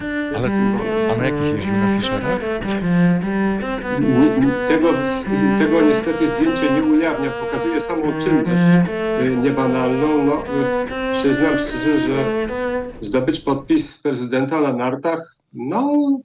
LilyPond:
\new Staff \with { instrumentName = "cello" } { \time 4/4 \tempo 4 = 149 d'4 g4 a4 d4 | g4 c'8 b8 a8 g8 f4 | g4 c'8 b8 a4 b4 | c'4 g4 a4 ais4 |
c'4 ais2. | dis4 f4 a4 ais4~ | ais2 b4 c'4 | d'4 dis'4 a4 b4 | }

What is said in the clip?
Jest Ale- symbolem. A na jakich jeździł? Na Fischerach? Bo to... Nie, tego, tego niestety zdjęcie nie ujawnia, pokazuje samą czynność y, niebanalną. No, przyznam szczerze, że zdobyć podpis prezydenta na nartach, no